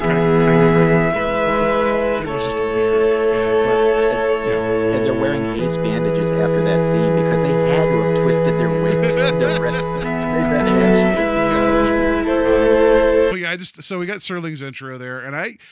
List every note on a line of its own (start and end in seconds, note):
0.00 1.12 E3
0.00 1.11 B3
0.00 1.11 G#4
0.00 2.22 E5
1.11 2.23 G#3
1.11 10.00 E4
1.11 2.24 B4
2.24 4.46 A3
2.24 5.57 A4
2.24 5.56 C#5
4.46 5.57 A2
5.56 10.58 E3
5.56 10.57 G#4
5.56 10.01 B4
10.02 11.13 B3
10.02 12.26 E5
10.57 11.15 F#3
10.57 11.12 A4
11.15 12.25 G#3
11.15 13.32 E4
11.15 12.23 B4
12.23 13.32 A3
12.23 13.32 A4
12.23 13.32 C5